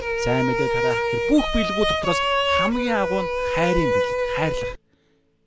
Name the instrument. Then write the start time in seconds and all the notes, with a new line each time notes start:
violin
0.00 A#4
1.37 D#5
2.03 C#5
2.71 B4